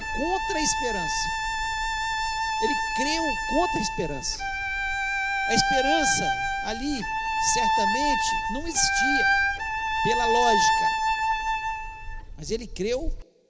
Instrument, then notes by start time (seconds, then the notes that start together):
violin
0.00 A5
4.38 G5
7.01 A5
8.74 G5
9.58 A5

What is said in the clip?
contra a esperança. Ele creu contra a esperança. A esperança ali, certamente, não existia, pela lógica. Mas ele creu,